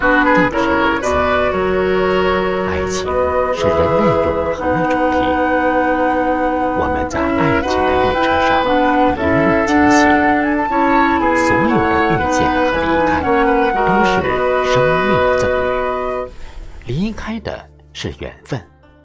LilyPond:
<<
  \new Staff \with { instrumentName = "flute" } { \time 4/4 \tempo 4 = 118 b'4 cis''4 d''4 cis''4~ | cis''2 dis''4 e''4~ | e''4 fis''2.~ | fis''2 e''4 fis''4 |
g''4 fis''4 e''4 fis''4~ | fis''8 gis''16 a''4~ a''16 gis''4 fis''4~ | fis''4 gis''4 fis''2 | dis''1 | }
  \new Staff \with { instrumentName = "oboe" } { \time 4/4 fis'8 gis'8 ais'4 b'4 ais'4~ | ais'2 b'2~ | b'1~ | b'2~ b'8 ais'8 b'4~ |
b'2 a'2~ | a'4 cis''4 gis'4 cis''4 | b'2 cis''8 b'8 ais'4 | b'1 | }
  \new Staff \with { instrumentName = "clarinet" } { \time 4/4 d'4 e'4 fis'2~ | fis'2. gis'4~ | gis'4 dis'2.~ | dis'2 e'4 fis'4 |
e'4 d'4 e'4 d'4~ | d'4 e'2. | dis'4 e'8 dis'8 cis'4 fis'4~ | fis'1 | }
  \new Staff \with { instrumentName = "bassoon" } { \time 4/4 b4 cis4 b,4 fis4~ | fis2 b4 e4~ | e4 b2.~ | b2 cis'4 dis'4 |
e'4 b4 cis'4 d'4~ | d'4 cis'4 b4 a4 | b4 e4 ais4 gis8 fis8 | b1 | }
>>